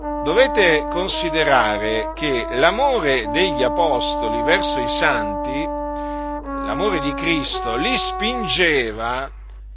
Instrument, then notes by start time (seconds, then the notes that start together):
trombone
0.00 D4
1.11 D#4
2.16 E4
3.21 D4
6.42 C#4
7.52 F#4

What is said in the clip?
dovete considerare che l'amore degli apostoli verso i santi, l'amore di Cristo, li spingeva